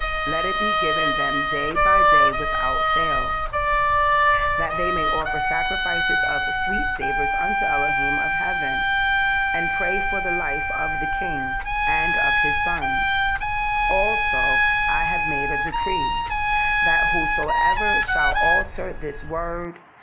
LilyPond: \new Staff \with { instrumentName = "oboe" } { \time 4/4 \tempo 4 = 103 dis''2. d''4 | dis''2 d''2 | dis''4 fis''2. | g''1~ |
g''1 | gis''2 g''4 gis''4~ | gis''2. ais''4 | gis''2 ais''8 gis''8 fis''8 gis''8 | }